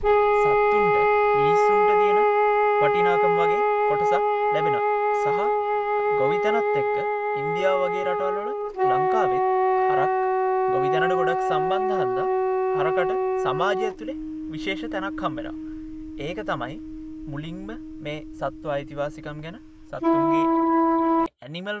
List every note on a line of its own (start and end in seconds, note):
0.02 8.72 G#4
8.73 13.92 F#4
13.92 19.98 D#4
19.98 21.26 E4